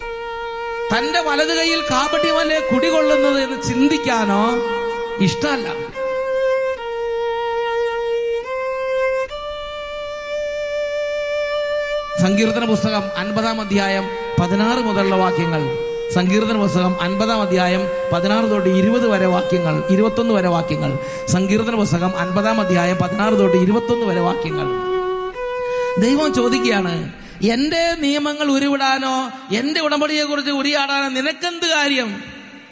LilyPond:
\new Staff \with { instrumentName = "violin" } { \time 4/4 \tempo 4 = 71 ais'2 d''4 c''4 | ais'2. c''4 | ais'2 c''4 d''4~ | d''1~ |
d''16 ais'2. c''8.~ | c''1~ | c''2 cis''4. b'8 | ais'4 fis'4 b'4 fis'4 | }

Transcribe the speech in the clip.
തന്റെ വലതു കൈയിൽ കാപട്യമല്ലേ കുടികൊള്ളുന്നത് എന്ന് ചിന്തിക്കാനോ? ഇഷ്ടമല്ല. സങ്കീർത്തന പുസ്തകം അൻപതാം അധ്യായം പതിനാറ് മുതലുള്ള വാക്യങ്ങൾ. സങ്കീർത്തന പുസ്തകം അൻപതാം അധ്യായം പതിനാറ് തൊട്ട് ഇരുപത് വരെ വാക്യങ്ങൾ ഇരുപത്തൊന്ന് വരെ വാക്യങ്ങൾ. സങ്കീർത്തന പുസ്തകം അൻപതാം അധ്യായം പതിനാറ് തൊട്ട് ഇരുപത്തൊന്ന് വരെ വാക്യങ്ങൾ. ദൈവം ചോദിക്കുകയാണ് എന്റെ നിയമങ്ങൾ ഉരുവിടാനോ എന്റെ ഉടമ്പടിയെ കുറിച്ച് ഉരിയാടാനോ നിനക്കെന്ത് കാര്യം?